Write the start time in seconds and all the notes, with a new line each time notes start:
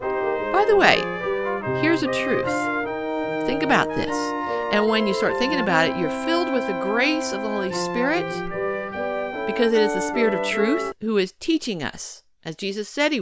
0.00 C4 D#4 G4 C5
0.22 A#3
0.39 G#3 C5
0.59 G3
0.79 F3 G#4 D5
1.18 G3 G4 B4
1.44 F4
1.61 C3 D#4 G4 C5
2.00 C4 G4 C5 D#5
2.43 D4 F4 F5
2.63 A#4
2.84 D#4 G5
3.25 D#3
3.65 D#4
3.88 G#5
4.05 D4 F4 A#5
4.45 A#3 D5
4.86 E4 C5 C6
5.08 A3
5.27 G3 F4 A5
5.47 F3
5.65 C4 E4 G5
7.69 F3 F4 A5
8.08 E3 G4 G5
8.30 F3
8.50 G3 B4 D5
8.91 B3 D5 G5
9.32 C#4 E4 A4
9.72 D4 F#5
10.12 G3 B4 E5
10.51 A3 C#4 A4
10.75 G4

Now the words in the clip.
By the way, here's a truth. Think about this. And when you start thinking about it, you're filled with the grace of the Holy Spirit because it is the Spirit of truth who is teaching us, as Jesus said he